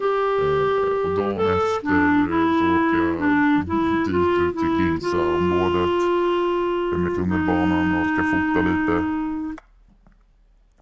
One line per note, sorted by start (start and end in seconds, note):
0.00 1.36 G4
1.36 1.81 A4
1.82 2.27 D4
2.27 3.17 E4
3.17 3.63 D4
3.66 4.10 E4
4.10 4.53 F4
4.53 4.98 E4
5.00 7.26 F4
7.26 9.54 D#4